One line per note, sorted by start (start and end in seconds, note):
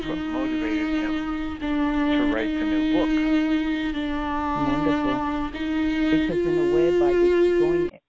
0.00 1.58 D#4
1.61 2.36 D4
2.36 3.93 D#4
3.93 5.51 D4
5.53 6.31 D#4
6.31 7.88 F4